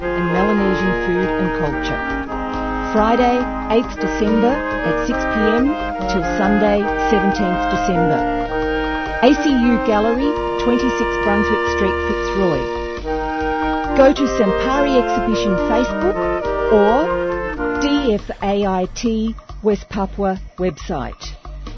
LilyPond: <<
  \new Staff \with { instrumentName = "flute" } { \time 4/4 \tempo 4 = 106 c''4 ais'2. | gis'2. ais'4 | c''8 d''8 dis''4 f''2 | g''4 f''2 g''4~ |
g''4. gis''8 ais''2~ | ais''2. g''4~ | g''4 dis''4 f''4 d''4 | dis''4 d''8 c''4. ais'4 | }
  \new Staff \with { instrumentName = "oboe" } { \time 4/4 gis'2. g'4 | dis'2. g'8 ais'8 | gis'4 g'4 c''8 ais'8 gis'4 | g'4 c''4 ais'2~ |
ais'4 c''4 d''2~ | d''2. ais'4~ | ais'4 c''2 ais'4~ | ais'8 a'8 ais'4. a'8 f'4 | }
  \new Staff \with { instrumentName = "clarinet" } { \time 4/4 f'2 dis'4. cis'8 | c'2. dis'4~ | dis'2. d'4 | dis'2 d'4 dis'4~ |
dis'2 f'2~ | f'2. dis'4~ | dis'8 f'8 g'4 f'2 | dis'8 f'8 g'4 f'8. dis'16 d'4 | }
  \new Staff \with { instrumentName = "bassoon" } { \time 4/4 f8 dis8 d8 ais,8 dis4 dis,4 | gis,2 gis4 dis8 g8 | gis8 ais8 c'8 ais8 gis8 fis8 f4 | dis4 gis4 ais4 dis4 |
dis'8 d'16 dis'16 c'4 ais2~ | ais2. dis4 | dis'8 d'8 c'8 ais8 a4 ais8 d'8 | g8 f8 dis4 f4 ais,4 | }
>>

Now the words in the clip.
and Melanesian food and culture. Friday, 8th December at 6pm till Sunday, 17th December. ACU Gallery, 26 Brunswick Street, Fitzroy. Go to Sampari Exhibition Facebook or DFAIT West Papua website.